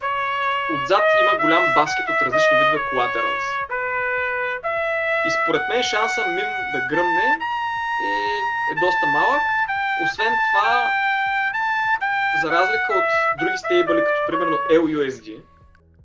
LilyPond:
\new Staff \with { instrumentName = "trumpet" } { \time 4/4 \tempo 4 = 130 cis''2 dis''4 e''4 | fis''8 e''8 dis''4 cis''2 | b'2 e''2 | fis''2. a''4 |
ais''2. a''4~ | a''4 g''4 a''4 g''4~ | g''4 a''4 g''4 fis''4 | e''4 fis''8 e''8 d''4 cis''4 | }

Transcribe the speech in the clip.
отзад има голям баскет от различни видове collaterals. И според мен шанса MIM да гръмне е, е доста малък. Освен това, за разлика от други стейбъли, като примерно LUSD,